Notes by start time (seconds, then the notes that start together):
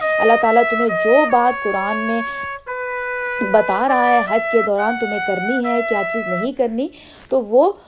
0.00 D#5
0.43 E5
0.88 D#5
1.29 C#5
2.66 B4
3.87 D5
4.27 E5
4.77 F#5
5.63 E5